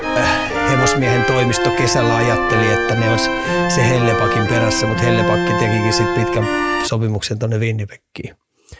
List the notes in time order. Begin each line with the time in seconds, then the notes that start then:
0.00 C4 D#4 D#5 G#5
0.48 D4 A#4 D5 F5
0.76 G#4
0.98 E4 G4 C5 G5
1.49 F4 A5
1.73 E4
1.96 D4 D5
2.23 C4
2.48 A#3 G5
2.95 C4 E4 C5
3.46 F3 F4 A5
3.95 A#3 D5 G5
4.44 C4 E4 C5
4.93 F3 F4 A5
5.90 F4
6.39 D4 D5 A#5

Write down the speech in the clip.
äh, hevosmiehen toimisto kesällä ajatteli, että ne olisi se Hellepakin perässä, mutta Hellepakki tekikin sitten pitkän sopimuksen tuonne Winnipegkiin.